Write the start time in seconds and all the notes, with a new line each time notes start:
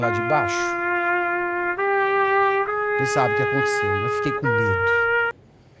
0.01 F4
1.77 G4
2.66 G#4
4.44 A#4